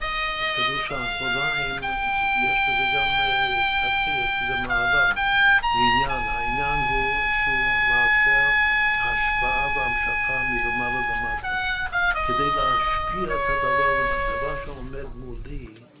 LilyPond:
\new Staff \with { instrumentName = "oboe" } { \time 4/4 \tempo 4 = 131 dis''2 f''2 | g''1~ | g''2~ g''16 f''4 g''8.~ | g''16 ais''4 gis''2~ gis''8.~ |
gis''1~ | gis''1~ | gis''4 fis''4 f''8 dis''4.~ | dis''4 cis''2. | }